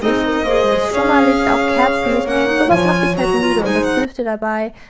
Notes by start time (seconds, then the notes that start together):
0.00 C4 D#4 G#4 D#5
0.25 A#4
0.43 A#3 G#4 C5
0.71 G#3
0.90 C#4 C#5 F5
2.03 C4
2.24 A#3 C#4 F#5
2.46 D#4
2.70 F3 F4 G#5
3.15 F#3 F#4 A#5
3.39 F4
3.59 G#3 D#4 C5
3.65 G#5
3.83 F#5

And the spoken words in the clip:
Licht, dieses Schummerlicht, auch Kerzenlicht, sowas macht dich halt müde und das hilft dir dabei,